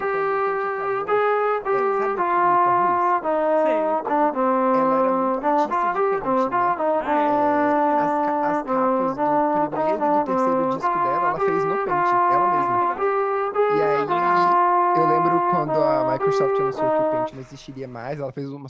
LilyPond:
\new Staff \with { instrumentName = "trombone" } { \time 4/4 \tempo 4 = 111 g'2 gis'4 g'4 | f'2 dis'4. d'8 | c'2 d'8 f'8 g'8 c'8 | f'8 dis'8 d'2. |
c'4 d'4 dis'8 d'8 c'4 | f'4 g'4 f'2 | g'4 gis'4 f'2~ | f'4 dis'4 g'4 dis'4 | }